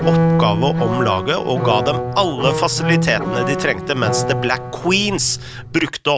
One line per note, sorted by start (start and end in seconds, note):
0.00 0.78 E3
0.78 1.58 F#3
1.58 2.39 B2
2.43 2.79 D#3
2.79 3.19 E3
3.23 4.04 F#3
4.04 4.85 B2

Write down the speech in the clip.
oppgave om laget og ga dem alle fasilitetene de trengte mens The Black Queens brukte